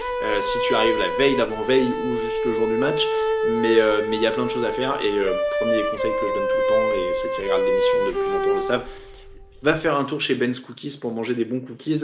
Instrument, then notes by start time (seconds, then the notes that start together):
violin
0.00 B4
1.49 A4
5.25 D5
5.97 C5
7.42 B4
8.12 G4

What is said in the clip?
Euh, si tu arrives la veille, l'avant-veille ou juste le jour du match. Mais euh, mais il y a plein de choses à faire. Et premier conseil que je donne tout le temps, et ceux qui regardent l'émission depuis longtemps le savent, va faire un tour chez Ben's Cookies pour manger des bons cookies.